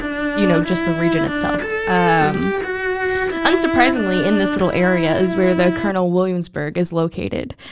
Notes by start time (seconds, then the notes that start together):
0.00 D4
0.64 E4
1.27 D4
1.62 A4
2.29 G4
2.63 F#4
3.30 E4
3.94 D4
4.61 E4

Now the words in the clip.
you know just the region itself. Um unsurprisingly in this little area is where the Colonial Williamsburg is located.